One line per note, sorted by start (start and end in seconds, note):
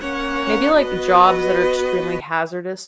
0.00 0.73 A#3
0.00 0.73 C#4
0.00 0.73 C#5
0.00 0.74 F#5
0.73 2.20 B3
0.73 2.20 F#4
0.73 2.20 B4
0.73 2.20 D#5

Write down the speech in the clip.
Maybe like jobs that are extremely hazardous